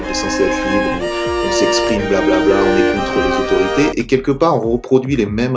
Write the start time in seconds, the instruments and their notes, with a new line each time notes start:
0.00 cello C4, viola D#4, violin C5 G#5
0.97 cello A#3, viola F4, violin D5 A#5
1.96 viola D#4, cello D#4, violin A#4 G5
2.47 cello D4, viola F4
2.96 cello C4, viola G4, violin D#5
3.45 cello A#3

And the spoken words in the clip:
on est censé être libre, on, s'exprime, blablabla, on est contre les autorités, et quelque part on reproduit les mêmes